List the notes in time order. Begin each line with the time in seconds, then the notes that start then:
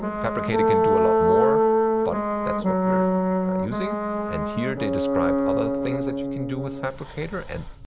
0.00 G#3
0.51 A3
2.11 G#3
2.63 F#3
3.70 G#3
4.74 C#3